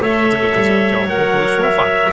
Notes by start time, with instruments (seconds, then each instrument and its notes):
0.00 double bass A3, clarinet A4 C#5, trumpet E5
0.54 double bass G3
1.04 double bass F#3, clarinet A#4, trumpet F#5
1.62 trumpet E5